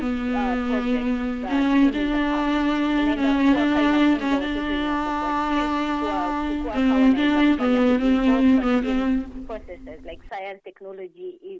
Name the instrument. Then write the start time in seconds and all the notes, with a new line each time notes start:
viola
0.00 B3
1.48 C#4
1.93 D4
3.17 C#4
3.55 D4
4.20 C#4
4.40 D4
6.73 C4
7.16 D4
7.58 B3
7.99 C4
8.61 B3
8.83 C4